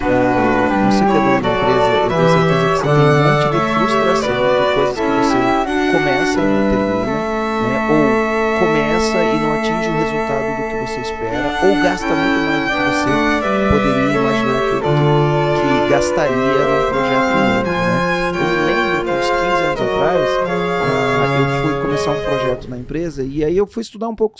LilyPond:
<<
  \new Staff \with { instrumentName = "violin" } { \time 4/4 \tempo 4 = 85 b'4. cis''8 d''4 e''4 | fis''4 e''4 d''4 e''4 | fis''4 e''2.~ | e''1 |
fis''4 g''4. fis''8 e''4~ | e''4 d''2 e''4 | f''4 gis''4 g''4 f''4 | dis''4 f''2 dis''4 | }
  \new Staff \with { instrumentName = "flute" } { \time 4/4 fis'4 g'4 a'4 b'8 cis''8 | d''4 cis''4 b'4 a'8 g'8 | fis'4 b'4 a'2~ | a'1~ |
a'2 d''2 | cis''4 a'4. b'8 c''4~ | c''2 cis''4 c''4 | ais'8 c''8 cis''2~ cis''8 c''8 | }
  \new Staff \with { instrumentName = "clarinet" } { \time 4/4 d'4. e'8 fis'4 g'4 | a'4. g'8 fis'4 e'4 | d'2 cis'2~ | cis'1 |
d'4 e'4 d'4 b'4 | a'8 g'8 f'2 g'4 | c'4 f'2. | fis'4 gis'2~ gis'8. fis'16 | }
  \new Staff \with { instrumentName = "double bass" } { \time 4/4 b8 a8 g4 fis4 e4 | d4 a4 b4 cis'4 | d'4 g4 a2~ | a1 |
d'4 cis'4 b8 a8 g4 | a4 d4 d'4 c'8 ais8 | gis8 g8 f4 ais4 gis4 | fis4 f8 dis8 cis4 gis4 | }
>>